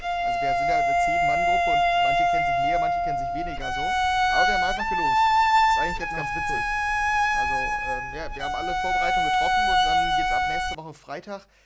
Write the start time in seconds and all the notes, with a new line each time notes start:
0.00 F5
3.60 F#5
4.78 A5
5.99 G#5
8.39 F#5